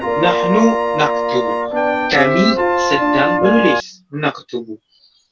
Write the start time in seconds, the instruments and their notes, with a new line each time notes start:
0.00 tuba A#3, trombone F4, horn D5, trumpet A#5
1.70 tuba B3, trombone D4, trumpet G5
2.14 tuba C4, trombone G4, horn C5, trumpet E5
2.56 trombone F4, tuba F4, trumpet A5
2.98 tuba D4, horn D5
3.41 tuba A#3, trumpet G#5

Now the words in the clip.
nahnu naktubu kami sedang menulis naktubu